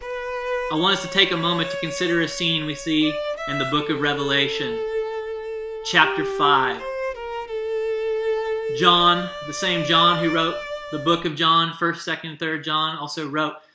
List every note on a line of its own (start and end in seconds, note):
0.01 0.74 B4
0.74 2.99 C#5
3.01 3.36 D5
3.36 3.74 E5
3.76 6.00 A4
6.00 6.75 G4
6.78 7.15 C5
7.15 7.47 A#4
7.47 8.96 A4
8.96 11.21 D5